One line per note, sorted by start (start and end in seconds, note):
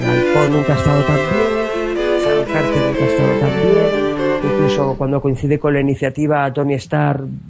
0.00 0.51 D4
0.00 0.48 F4
0.00 0.49 B4
0.00 0.24 G5
0.25 0.49 F5
0.48 1.24 C4
0.48 1.70 G4
0.48 1.96 C5
0.48 1.95 E5
1.24 1.48 B3
1.48 1.96 A3
1.72 2.46 F4
1.95 2.20 B3
1.95 2.21 G#4
1.95 2.43 D5
2.23 2.45 A3
2.23 2.46 A4
2.45 2.94 G#3
2.45 3.43 E4
2.45 2.95 B4
2.45 2.71 E5
2.71 2.93 D5
2.93 3.18 A3
2.93 3.92 A4
2.93 3.41 C5
3.18 3.42 G3
3.43 3.67 F#3
3.43 3.92 A3
3.43 4.17 D5
3.67 3.91 E3
3.91 4.39 D3
3.91 4.89 D4
3.91 4.16 G4
4.17 4.40 F#4
4.17 4.41 C5
4.40 4.89 G3
4.40 4.89 G4
4.40 4.90 B4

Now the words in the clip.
Halcón nunca ha estado tan bien, Sharon Carter nunca ha estado tan bien, incluso cuando coincide con la iniciativa Tony Starr